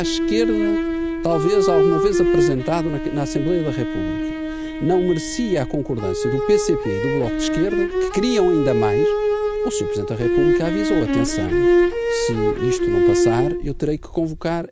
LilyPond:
\new Staff \with { instrumentName = "viola" } { \time 4/4 \tempo 4 = 141 e'2. g'4~ | g'4 f'4 dis'2~ | dis'1~ | dis'2 gis'2 |
ais'4 dis'4 f'8 fis'8 gis'4~ | gis'1 | f'4 dis'4 cis'8 dis'8 f'4 | ais'4 gis'8 fis'8 f'2 | }